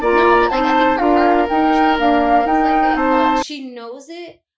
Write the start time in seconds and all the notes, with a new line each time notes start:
0.00 A#3 F4 D5 A#5
0.49 C4 D#4 C5 A5
0.97 D4 F4 A#4 F5
1.49 D#4 G5
1.98 A#3 D4 F5
2.45 D#4 G5
2.95 C4 C5 A5